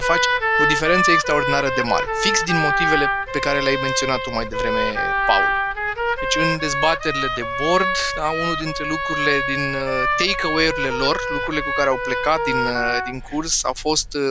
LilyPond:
\new Staff \with { instrumentName = "oboe" } { \time 4/4 \tempo 4 = 146 b'4 a'4 d''4 b'4 | c''8 b'8 a'4 g'2 | c''2. b'4 | g'2 gis'8 ais'8 c''4 |
cis''4 dis''4 cis''2 | dis''4 cis''2. | d''4 cis''4 b'8 ais'8 b'4 | cis''4 b'4 ais'4 fis'4 | }